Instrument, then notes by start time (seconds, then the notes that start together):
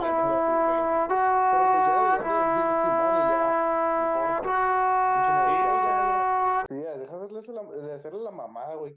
trombone
0.00 E4
1.09 F#4
2.20 E4
4.43 F#4